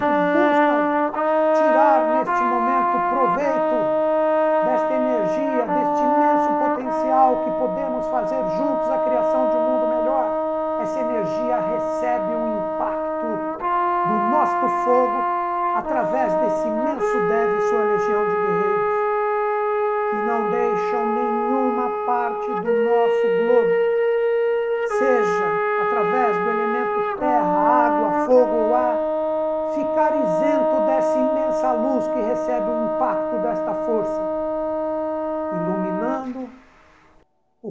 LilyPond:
\new Staff \with { instrumentName = "trombone" } { \time 4/4 \tempo 4 = 53 d'4 dis'4 f'4 dis'4~ | dis'4 d'4 dis'2~ | dis'1 | f'2 dis'4 gis'4~ |
gis'1 | ais'2 gis'2 | d'4 dis'2.~ | dis'1 | }